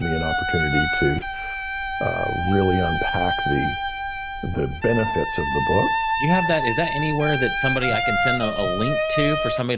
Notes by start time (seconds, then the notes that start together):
0.00 F#5
1.21 G5
4.81 A5
7.19 G5
7.81 F5
8.39 D#5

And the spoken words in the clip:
me an opportunity to uh, really unpack the the benefits of the book. You have that? Is that anywhere that somebody I can send a, a link to for somebody